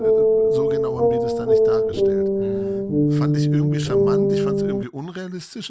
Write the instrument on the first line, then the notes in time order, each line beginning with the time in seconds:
tuba
0.00 A3
0.98 A#3
1.45 A3
1.95 G3
2.89 D3
3.88 G3